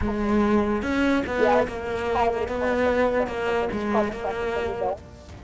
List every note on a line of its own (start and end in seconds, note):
0.01 0.82 G#3
0.82 1.23 C#4
1.26 1.67 B3
1.67 2.47 A#3
2.47 3.27 B3
3.27 3.68 A#3
3.72 4.12 G#3
4.12 4.93 A#3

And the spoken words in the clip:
comum. E elas se descobrem com essa distância, elas se descobrem com essa solidão.